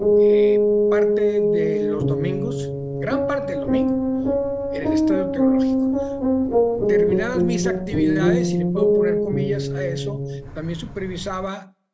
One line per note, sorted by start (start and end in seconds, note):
0.00 1.98 G#3
2.00 3.09 C#3
3.09 3.66 C#4
3.67 4.24 C4
4.25 4.82 C#4
4.84 5.10 D#4
5.10 5.36 C#4
5.36 5.92 C4
5.92 6.21 C#4
6.21 6.49 C4
6.51 6.79 A#3
6.80 7.09 G#3
7.10 7.34 F#3
7.34 7.62 F3
7.62 7.91 F#3
7.92 8.20 D#3
8.20 8.75 F3
8.75 9.31 G#3
9.31 10.44 C#3